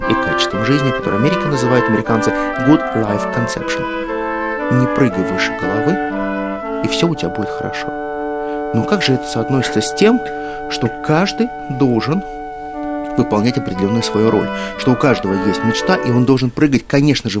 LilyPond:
<<
  \new Staff \with { instrumentName = "flute" } { \time 4/4 \tempo 4 = 118 c''8 d''8 e''4 d''4 c''4 | d''4 e''4 d''8 c''8 b'4 | c''4 d''4 e''4 fis''4 | e''2 fis''2~ |
fis''1~ | fis''1~ | fis''1 | e''4 d''4 cis''4 b'4 | }
  \new Staff \with { instrumentName = "oboe" } { \time 4/4 g'4 c''4 b'4 a'4 | g'2 a'4 b'4 | a'4. gis'8 a'2 | b'4 a'2.~ |
a'1~ | a'1~ | a'2. b'4~ | b'2 a'2 | }
  \new Staff \with { instrumentName = "clarinet" } { \time 4/4 e'8 f'8 g'4. f'8 e'4 | d'4 c'8 b8 a4 e'4~ | e'4 d'4 cis'4 d'4~ | d'4 cis'4 d'2~ |
d'1~ | d'1~ | d'1~ | d'4. b8 cis'4 fis'4 | }
  \new Staff \with { instrumentName = "bassoon" } { \time 4/4 c4 c'4 g4 a4 | b4 c'4 fis4 gis4 | a4 b4 a,4 d4 | g4 a4 d2~ |
d1~ | d1~ | d4 d'4. cis'8 b8 a8 | g4 gis4 a4 d4 | }
>>